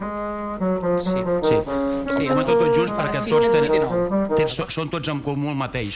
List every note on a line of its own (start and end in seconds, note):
0.00 0.59 G#3
0.59 0.79 F#3
0.81 1.01 F3
1.04 1.24 F#3
1.24 1.41 F3
1.41 1.61 D#3
1.65 2.04 C#3
2.04 2.24 C#4
2.24 2.45 C4
2.46 2.86 A#3
2.86 3.27 G#3
3.30 3.66 A#3
3.66 3.86 D#3
3.89 4.09 F3
4.09 4.28 G3
4.28 4.49 D#3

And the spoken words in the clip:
Sí. Sí, els sí, comento tots junts perquè 6, tots tenen, tens, són tots en comú el mateix.